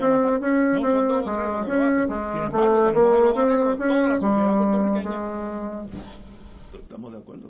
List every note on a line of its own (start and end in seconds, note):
0.00 0.40 C4
0.40 0.81 C#4
0.81 1.23 C4
1.25 1.66 G#3
1.66 2.08 C#4
2.08 2.50 G#3
2.51 2.93 A3
2.94 3.34 A#3
3.34 3.76 C4
3.78 4.20 C#4
4.20 5.03 G3
5.03 5.87 G#3